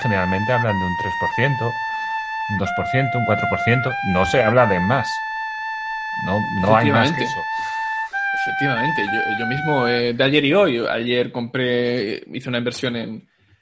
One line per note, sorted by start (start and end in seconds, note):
0.00 0.65 A5
0.68 1.31 A#5
1.31 2.60 A5
2.64 3.89 F5
3.89 4.53 G5
4.56 8.11 A5
8.11 8.75 G5
8.75 9.06 A5
9.06 9.39 G5
9.39 10.03 F#5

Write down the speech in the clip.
generalmente hablan de un 3%, un 2%, un 4%. No se habla de más. No, no hay más que eso. Efectivamente, yo, yo mismo, eh, de ayer y hoy, ayer compré, hice una inversión en,